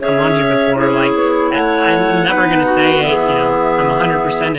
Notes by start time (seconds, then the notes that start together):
0.00 C#4 G#4 C#5 E5
0.75 E4 G#4 C#5
1.14 B3
1.51 A3 C#5 F#5
2.26 B3 D#4 B4
2.65 F#4
2.99 E3 B3 E5
3.07 G#4